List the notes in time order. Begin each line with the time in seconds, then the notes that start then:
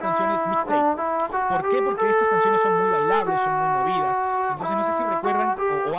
0.00 E4
0.66 D4
0.97 E4
1.32 F#4
1.63 G4
1.97 A4
3.26 F#4
4.62 E4
5.24 F#4
5.57 G4